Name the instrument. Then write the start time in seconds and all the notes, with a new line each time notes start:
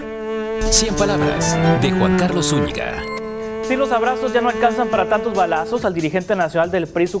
cello
0.00 A3
0.88 D3
1.36 E3
1.80 F#3
2.27 D3
2.69 A3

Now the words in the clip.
100 palabras de Juan Carlos Zúñiga. Si los abrazos ya no alcanzan para tantos balazos, al dirigente nacional del PRI su